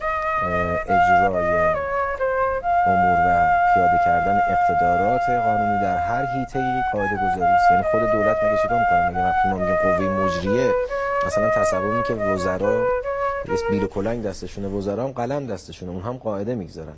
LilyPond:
\new Staff \with { instrumentName = "flute" } { \time 4/4 \tempo 4 = 138 dis''2 f''4 dis''4 | cis''4 c''4 f''2~ | f''1~ | f''2. fis''4 |
gis''8 fis''8 f''4 dis''2 | f''4 fis''4 dis''4 cis''4 | b'4 cis''4 dis''4 cis''4 | dis''8 cis''8 b'4 cis''4 ais'4 | }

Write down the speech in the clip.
اجرای امور و پیاده کردن اقتدارات قانونی در هر حیطه قاعده گذاری است. یعنی خود دولت مگه چیکار می‌کنه؟ مگه وقتی ما میگیم قوه مجریه مثلا تصور که وزرا یه بیل کلنگ دستشونه وزرا هم قلم دستشونه اون هم قاعده می‌گذارن.